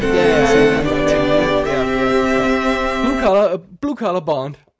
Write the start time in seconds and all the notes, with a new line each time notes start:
0.00 A3 C4 A4 F#5
0.82 B3 D4 G4 D5
1.64 C4 E5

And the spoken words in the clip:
end, Ja, ja, siden med martini. ja, ja, præcis. Ja. Blue Collar, uh, Blue Collar Bond.